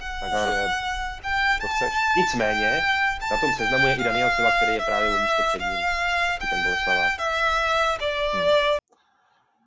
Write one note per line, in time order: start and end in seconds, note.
0.00 1.20 F#5
1.23 1.60 G5
1.60 2.39 A5
2.39 3.19 G5
3.21 3.58 A5
3.58 3.98 G5
3.98 4.78 F5
4.78 5.58 E5
5.59 6.39 F5
6.40 7.17 G5
7.17 7.97 E5
8.00 8.79 D5